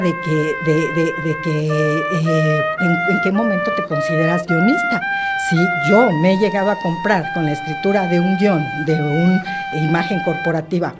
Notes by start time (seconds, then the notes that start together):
0.00 C5
1.68 D5
2.24 D#5
2.77 F5
3.34 D5
3.89 D#5
4.47 F5
5.01 G5
5.56 F5
6.09 A#5
7.22 G5
8.87 F#5
9.44 G5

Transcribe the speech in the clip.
de que, de, que eh, en, qué momento te consideras guionista. Si yo me he llegado a comprar con la escritura de un guion, de una imagen corporativa,